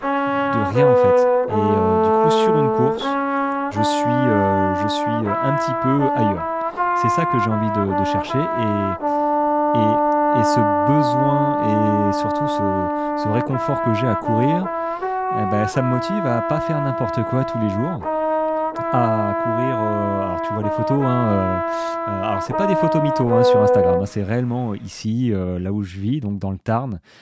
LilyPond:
\new Staff \with { instrumentName = "trombone" } { \time 4/4 \tempo 4 = 80 cis'4 b4 a2 | cis'4 d'2 e'4 | d'8 e'8 f'4 e'8 d'8 e'4 | d'1~ |
d'2 e'4 d'8 e'8 | fis'4 e'2. | dis'4 e'2~ e'8 dis'8 | e'2 dis'4 b4 | }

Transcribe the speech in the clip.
de rien, en fait. Et euh, du coup, sur une course, je suis, je suis un petit peu ailleurs. C'est ça que j'ai envie de, chercher. Et, et, et, ce besoin et surtout ce, ce réconfort que j'ai à courir, eh ben, ça me motive à pas faire n'importe quoi tous les jours à courir. Euh, alors tu vois les photos. Hein, euh, euh, alors c'est pas des photos mythos hein, sur Instagram. Hein, c'est réellement ici, là où je vis, donc dans le Tarn,